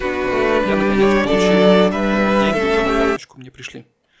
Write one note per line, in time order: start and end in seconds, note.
0.00 0.30 B3
0.00 2.57 D4
0.00 0.62 F#4
0.00 0.93 B4
0.30 0.62 A3
0.64 1.28 G3
0.64 1.26 G4
0.99 1.26 C#5
1.26 1.91 F#3
1.26 1.90 A4
1.26 1.90 D5
1.91 2.53 G3
1.91 2.53 B4
1.91 3.16 E5
2.53 3.16 A3
2.53 3.16 C#4
2.53 2.85 A4
2.87 3.16 G4